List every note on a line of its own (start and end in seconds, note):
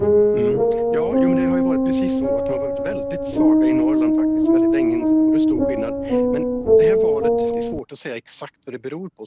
0.00 0.55 G#3
0.56 1.11 A#3
1.11 2.22 C4
2.22 3.33 C#4
3.35 4.43 D#4
4.43 4.98 E4
4.98 5.54 D#4
5.58 6.09 C#4
6.09 6.65 B3
6.66 7.21 A3
7.21 7.76 A#3